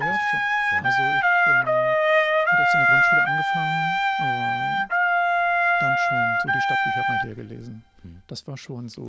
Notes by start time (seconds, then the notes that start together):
0.00 G#5
0.83 G5
1.22 F5
1.65 D#5
2.46 F5
3.26 G5
4.90 F5
6.47 G5